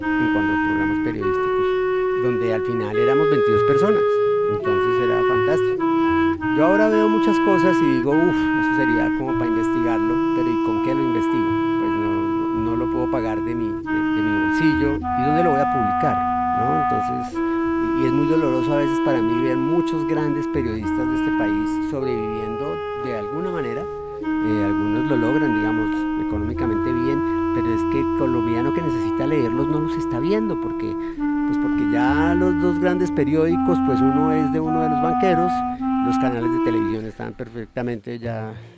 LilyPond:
\new Staff \with { instrumentName = "clarinet" } { \time 4/4 \tempo 4 = 52 dis'4 fis'4. gis'4. | fis'4 e'8 dis'8 e'4 dis'4 | e'1 | dis'4 b2 e'4~ |
e'2 dis'4 gis'4~ | gis'4 dis'2 e'4~ | e'2. d'4~ | d'4 c'4 b4 c'8 e'8 | }